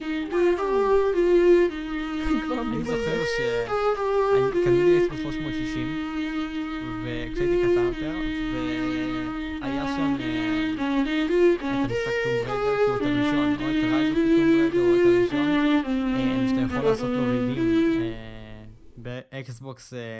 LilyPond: \new Staff \with { instrumentName = "viola" } { \time 4/4 \tempo 4 = 106 dis'8 f'8 g'4 f'4 dis'4~ | dis'4 ais'4. gis'8 g'4 | f'4 dis'2.~ | dis'4 f'4 dis'2~ |
dis'4 cis'4 dis'4 cis'8 dis'8 | f'8 cis'8 ais'4 gis'4 d'4 | dis'4 e'4 f'4 d'4 | c'4. b16 a16 b4 e'4 | }